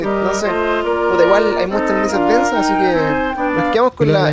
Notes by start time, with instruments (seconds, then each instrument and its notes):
0.00 bassoon G3, clarinet G4, oboe A#4, flute D#5
0.43 bassoon A3, clarinet F4, oboe C5
0.83 bassoon A#3, oboe A#4, flute D5
1.69 bassoon C4, clarinet D#4, oboe A4, flute D#5
2.07 bassoon D4, clarinet F4, oboe A#4, flute F5
2.50 clarinet D#4, bassoon D#4, flute G5
2.91 bassoon C4, oboe C5, flute G#5
3.30 bassoon B3, clarinet D4, flute G5
3.36 oboe D5
3.55 flute F5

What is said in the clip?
Entonces, puta, igual hay muchas noticias densas, así que nos quedamos Con la, la...